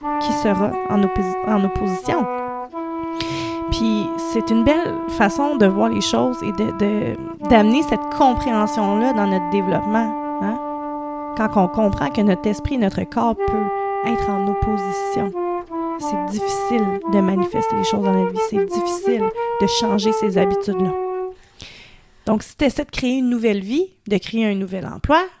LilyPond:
\new Staff \with { instrumentName = "saxophone" } { \time 4/4 \tempo 4 = 90 d'4 fis'2 b4 | e'1~ | e'2. d'4~ | d'1~ |
d'1 | g'2. f'8 e'8 | d'8 g'4 e'8 f'16 a'8. ais'8 a'16 g'16 | f'8 g'16 a'16 ais'4 a'8 g'8 fis'4 | }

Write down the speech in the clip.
qui sera en, opposition. Puis c'est une belle façon de voir les choses et d'amener de, cette compréhension-là dans notre développement. Hein? Quand on comprend que notre esprit et notre corps peuvent être en opposition c'est difficile de manifester les choses dans notre vie. C'est difficile de changer ces habitudes-là. Donc, si tu essaies de créer une nouvelle vie, de créer un nouvel emploi,